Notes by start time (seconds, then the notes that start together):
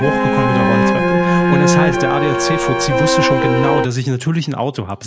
0.00 G#3 C4 C5 G#5
0.49 G3
0.95 F3 F4
1.92 A#3 C#5 G5
2.89 C4 E4 C5
3.39 A#4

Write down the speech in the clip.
hochgekommen mit der Rolltreppe. Und das heißt, der ADAC-Fuzzi wusste schon genau, dass ich natürlich ein Auto habe.